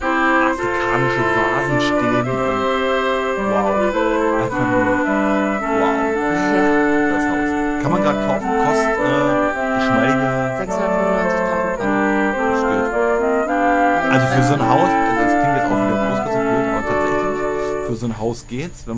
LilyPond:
<<
  \new Staff \with { instrumentName = "flute" } { \time 4/4 \tempo 4 = 107 c''2. d''4 | e''2 d''4 c''4 | b'4 e''2 fis''4~ | fis''2 d''8 e''8 fis''8 e''8 |
d''4 e''2 d''4 | c''4 ais'4 c''4 d''8 dis''8 | f''4 e''8 f''8 g''4 f''4 | e''2 d''2 | }
  \new Staff \with { instrumentName = "oboe" } { \time 4/4 g'4 a'2~ a'8 b'8 | c''2~ c''8 b'4 a'16 g'16 | fis'4 b'4 a'2~ | a'2 b'4 a'4~ |
a'8 g'2~ g'8 a'4~ | a'4 g'4. f'4. | g'2 a'2 | b'4 a'2. | }
  \new Staff \with { instrumentName = "clarinet" } { \time 4/4 e'4 f'2. | g'2~ g'8. f'16 e'4 | d'2 cis'4 d'4~ | d'2. c'4 |
d'4 c'2 a4~ | a4 d'4 c'4 ais8 c'8 | d'4 c'8 d'8 e'4. d'8~ | d'8 cis'16 b16 cis'4 fis'2 | }
  \new Staff \with { instrumentName = "bassoon" } { \time 4/4 c'4 f'4 e'4 d'4 | c'2 g4 a4 | b4 g4 a4 d4~ | d2 g4 a4 |
b4 c'2 fis4~ | fis4 g4 a4 ais4 | b4 c'4 cis'4 d'4 | g4 a4 d2 | }
>>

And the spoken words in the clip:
afrikanische Vasen stehen und wow. Einfach nur wow. Ja. Das Haus. Kann man gerade kaufen, kostet äh, geschmeidige. 695.000 Dollar. Das geht. Ja. Also für so ein Haus, also es klingt jetzt auch wieder großkotzig blöd, aber tatsächlich, für so ein Haus geht's, wenn